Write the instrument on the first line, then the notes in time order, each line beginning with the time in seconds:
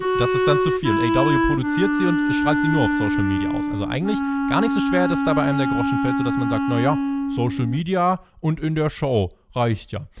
clarinet
0.00 F#4
0.82 E4
1.59 D4
4.00 C#4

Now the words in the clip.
Das ist dann zu viel. Und AW produziert sie und strahlt sie nur auf Social Media aus. Also eigentlich gar nicht so schwer, dass da bei einem der Groschen fällt, sodass man sagt, naja, Social Media und in der Show reicht ja.